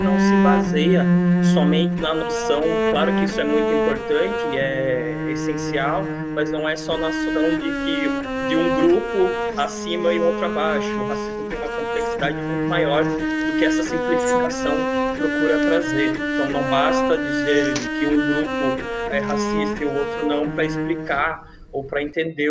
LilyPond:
\new Staff \with { instrumentName = "cello" } { \time 4/4 \tempo 4 = 91 g4 f2 ais4 | a8 g8 a4 ais4 dis4~ | dis2~ dis8 dis'4 cis'8~ | cis'8 c'4 ais4 gis4.~ |
gis4. ais4 dis4. | dis'4 b4 c'4 d'4 | dis'8 d'8 c'4 d'4 dis'8 d'8 | c'8 ais8 gis4 ais4 dis4 | }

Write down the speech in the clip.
não se baseia somente na noção, claro que isso é muito importante é essencial, mas não é só na noção de que de um grupo acima e outro abaixo. O racismo tem uma complexidade muito maior do que essa simplificação procura trazer. Então não basta dizer que um grupo é racista e o outro não para explicar ou para entender